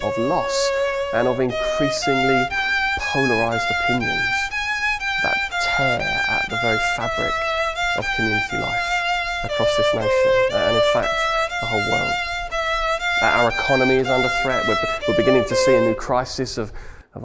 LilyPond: \new Staff \with { instrumentName = "violin" } { \time 4/4 \tempo 4 = 120 cis''2. dis''4 | f''4 g''4 gis''4 f''4 | g''4 gis''4 g''4 f''4 | g''4 f''4 e''4. f''8 |
g''4 f''2 d''4 | c''4 d''4 e''4 f''4~ | f''4 e''4 f''4 g''4 | f''4 e''4 d''4 c''4 | }